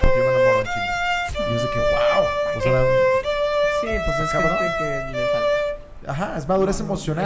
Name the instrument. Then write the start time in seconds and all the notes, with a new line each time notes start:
violin
0.00 C5
0.65 F5
1.34 D5
2.59 C5
3.23 D5
3.85 E5
5.13 D5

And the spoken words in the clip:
porque yo me enamoro en chinga. Y es de que, wow. ¿Pa O sea, Sí, pues es cabrón. gente que le falta. ajá, es madurez No, no, emocional.